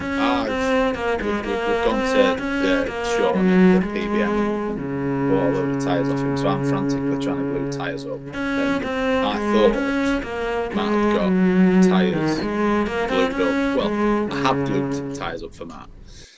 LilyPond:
\new Staff \with { instrumentName = "cello" } { \time 4/4 \tempo 4 = 126 cis'4 c'4 ais8 gis8 ais4 | c'4 cis'4 ais4 fis4 | gis2 cis2~ | cis1~ |
cis4. cis'4 c'4 gis8~ | gis8 cis'4 ais4 gis4 fis8~ | fis4. dis8 gis4 ais8 c'8 | cis'4 gis4 cis2 | }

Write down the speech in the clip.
I've we've we've, we've gone to uh, Sean at, at PBM and, and bought a load of tires off him. So I'm frantically trying to glue tires up, and I thought Matt had got tires glued up. Well, I had glued tires up for Matt,